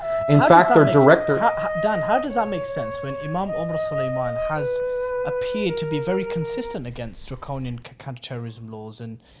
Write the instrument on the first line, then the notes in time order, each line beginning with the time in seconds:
flute
0.00 E5
1.12 D#5
2.28 C#5
3.44 D#5
4.56 B4
5.67 A#4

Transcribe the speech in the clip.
In How fact, their director. How- how- Dan, how does that make sense when Imam Omar Suleiman has appeared to be very consistent against draconian counterterrorism laws and,